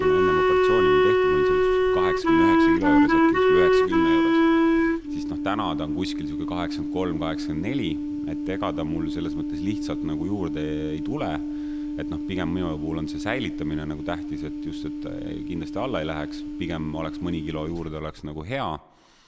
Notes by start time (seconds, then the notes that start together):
0.00 F#4
2.23 E4
2.80 D4
3.07 E4
3.32 F#4
3.89 E4
4.98 D4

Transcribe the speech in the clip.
kui ma ennem operatsiooni mul tehti, ma olin selles kuskil kaheksakümne üheksa kilo juures, äkki kuskil üheksakümne juures siis noh, täna ta on kuskil niisugune kaheksakümmend kolm, kaheksakümmend neli, et ega ta mul selles mõttes lihtsalt nagu juurde ei tule et noh, pigem minu puhul on see säilitamine nagu tähtis, et just, et kindlasti alla ei läheks, pigem oleks mõni kilo juurde, oleks nagu hea.